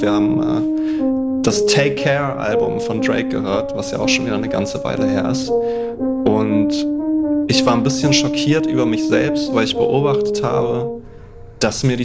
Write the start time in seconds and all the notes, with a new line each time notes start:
0.00 D#4
0.98 C4
1.49 G#3
1.95 C#4
2.50 A#3
2.96 C4
3.50 C#4
4.01 C4
4.45 C#4
4.96 C4
5.47 A#3
5.99 C4
6.49 D4
6.98 D#4
7.22 D4
7.51 C4
8.02 D4
8.49 D#4
9.25 D4
9.46 C4
9.74 A#3
9.97 G#3
10.49 A#3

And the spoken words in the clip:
wir haben äh, das Take Care Album von Drake gehört, was ja auch schon wieder eine ganze Weile her ist. Und ich war ein bisschen schockiert über mich selbst, weil ich beobachtet habe, dass mir die